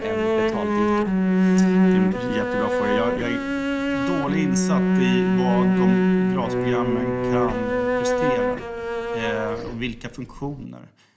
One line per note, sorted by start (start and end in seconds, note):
0.00 0.52 A3
0.52 1.06 G#3
1.06 2.12 F#3
2.12 3.19 B3
3.21 4.27 C#4
4.27 6.41 F#3
6.42 7.49 B2
7.50 8.57 B3
8.58 9.65 A#3